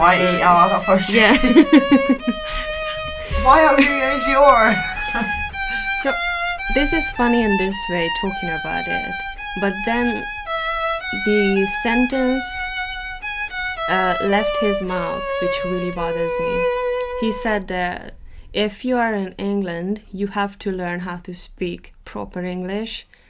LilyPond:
\new Staff \with { instrumentName = "violin" } { \time 4/4 \tempo 4 = 109 e''4 dis''8 e''16 fis''16 dis''4 cis''4 | dis''2 cis''4 e''4 | fis''4 gis''4 g''4 f''4 | g''4 a''4 ais''4 g''4~ |
g''4 gis''2 e''4 | fis''4 gis''4 fis''2 | gis''8 fis''8 e''4 d''4 cis''4~ | cis''4 b'2. | }